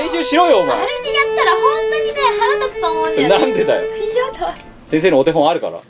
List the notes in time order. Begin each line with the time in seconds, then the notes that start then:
0.00 B4
1.05 A4
2.15 G#4
2.73 A4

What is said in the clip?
練習しろよお前。あれでやったら本当にね腹立つと思うんだよね。なんでだよ？やだ。先生のお手本あるから。